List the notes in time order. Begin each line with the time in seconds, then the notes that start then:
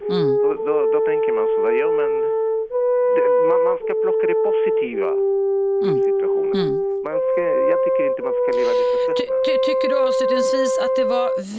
0.00 G#4
0.56 A4
2.70 B4
3.80 A4
4.92 G4
7.11 C5
8.19 B4
9.27 C5